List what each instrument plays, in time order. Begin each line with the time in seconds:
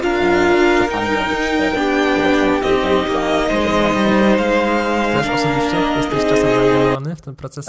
0.00 cello D4, viola F4, violin A#4 F5
0.88 cello D#4, viola D#4, violin G5
1.74 cello B3, viola D4, violin G4
2.61 cello C4, viola D#4, violin D#5
3.07 cello A#3
3.48 cello G#3, violin C5
3.94 cello G3
4.37 cello G#3, violin F5
5.23 cello A#3, viola D4, violin A#4
5.71 violin D#5
6.10 cello C4, viola D#4, violin G#4